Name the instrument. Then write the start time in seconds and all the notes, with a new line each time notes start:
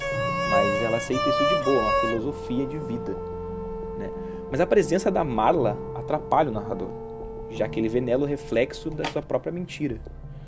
violin
0.00 C#5
1.12 D5
1.63 C#5
2.18 A4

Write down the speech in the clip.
Mas ela aceita isso de boa, uma filosofia de vida. Né? Mas a presença da Marla atrapalha o narrador, já que ele vê nela o reflexo da sua própria mentira.